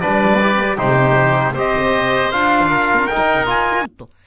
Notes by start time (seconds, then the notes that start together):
0.00 G3 D4 B4 D5
0.41 G4
0.77 C3 D#4 G4 C5
1.53 C4 G4 C5 D#5
2.31 D4 F4 F5
2.69 A#4
3.06 D#4 G5
3.46 F4 G#5